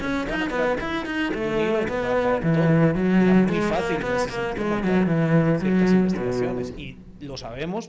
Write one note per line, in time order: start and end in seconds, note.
0.00 0.27 C#4
0.29 0.50 D#4
0.50 0.76 B3
0.80 1.05 E4
1.05 1.32 D#4
1.34 1.87 A3
1.88 2.41 B3
2.42 2.95 E3
2.95 3.48 F#3
3.49 3.73 G#3
3.73 4.00 A#3
4.01 4.28 B3
4.28 4.55 A#3
4.57 4.83 G#3
4.83 5.06 F#3
5.06 5.60 E3
5.60 6.14 F#3
6.16 6.70 B2